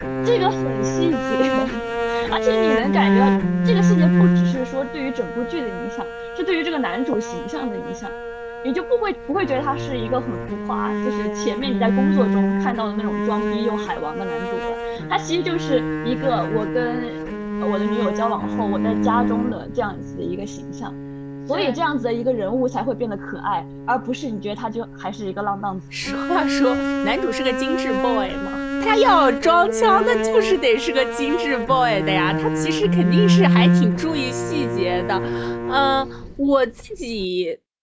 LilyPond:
\new Staff \with { instrumentName = "cello" } { \time 4/4 \tempo 4 = 53 c4 c'8 ais8 a8 g8 f4 | ais1~ | ais16 ais,4 gis4 g4 gis8.~ | gis16 ais4 dis2 gis8.~ |
gis16 gis,4 cis2~ cis8.~ | cis2. cis'4 | c'4 cis'4 a4 ais4 | dis4 f4 ais,2 | }